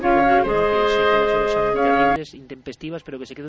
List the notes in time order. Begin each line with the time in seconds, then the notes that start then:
0.00 C#4 F4 C#5 F5
0.24 F#4
0.42 G#3 G#4 C5 D#5
1.72 C#4 C#5 F5